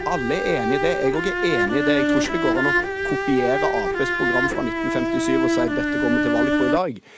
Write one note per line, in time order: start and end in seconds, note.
0.00 1.13 G4
1.15 1.68 F4
1.68 2.25 D4
2.27 2.55 E4
2.55 2.83 F4
2.83 3.94 G4
3.94 4.51 F4
4.54 5.67 E4
5.67 6.78 D4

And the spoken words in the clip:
Alle er enig i det. Jeg òg er enig i det. Jeg tror ikke det går an å kopiere Aps program fra 1957 og si at dette går vi til valg på i dag.